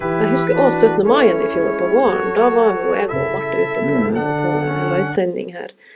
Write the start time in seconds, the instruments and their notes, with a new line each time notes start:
0.00 tuba E3, trombone E4, horn G4, trumpet B4
0.52 trombone D4, horn F#4
1.01 tuba A3, trombone C#4, horn E4, trumpet C#5
1.54 tuba G#3
2.06 tuba F#3, trombone F#4, horn A4
3.08 tuba C#3, trombone E4, trumpet E5
4.14 tuba D3, trombone D4, trumpet F#5
4.65 trombone C#4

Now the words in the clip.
Jeg husker òg 17. mai i fjor, på våren. Da var vi jo jeg og Marte ute på, Mm. på livesending her.